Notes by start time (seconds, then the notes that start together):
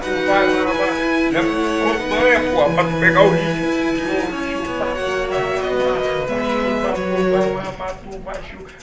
0.00 D#4 F#4 B4 F#5
0.66 E4 G#5
1.31 A3 C#5 F#5
1.97 B3 D#4 B4
2.64 E3 E4 G#5
3.62 E4
3.96 D#4
4.30 C#4 C#5
4.65 B3
4.94 A#3 F#4 F#5
5.31 E5
5.60 B3 B4 D#5
5.96 A#3
6.27 G#3 B3 E5
6.93 F#3 F#4 C#5
7.28 A#4